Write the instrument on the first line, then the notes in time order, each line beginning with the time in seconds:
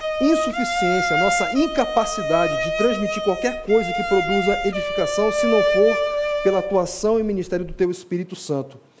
violin
0.00 D#5
0.53 F5
1.55 D#5
3.68 F5
4.72 D5